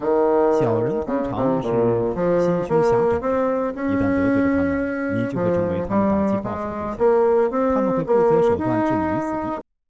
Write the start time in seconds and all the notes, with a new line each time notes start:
0.00 D#3
1.06 C#3
1.35 C3
1.62 A#2
2.15 F3
2.68 A#3
3.20 C4
3.75 C#4
5.34 F3
5.88 G3
6.43 G#3
6.98 A#3
7.50 C4
8.06 A#3
8.57 D#4